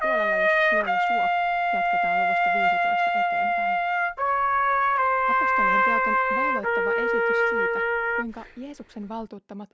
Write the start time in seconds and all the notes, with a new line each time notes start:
0.00 D#5
0.86 F5
4.17 C#5
4.97 C5
6.63 A#4